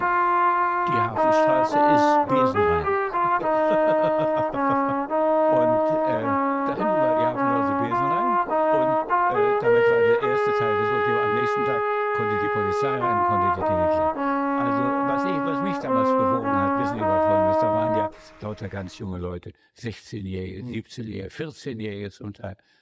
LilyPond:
\new Staff \with { instrumentName = "trombone" } { \time 4/4 \tempo 4 = 106 f'2 dis'4 d'4 | c'8 gis'8 g'8 f'8 dis'2 | cis'4 dis'2 cis'4 | dis'4 cis'4 f'4 dis'4 |
f'8 gis'8 ais'4 gis'2~ | gis'2. f'4 | dis'4 cis'2. | c'4 cis'4 dis'2 | }